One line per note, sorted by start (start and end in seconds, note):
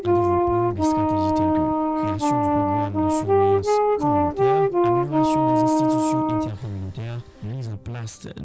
0.00 0.72 F4
0.74 2.17 D#4
2.17 2.89 D4
2.90 3.24 D#4
3.24 3.60 G4
3.62 3.97 G#4
3.97 4.33 D4
4.34 4.69 G4
4.69 5.05 F4
5.07 6.52 D#4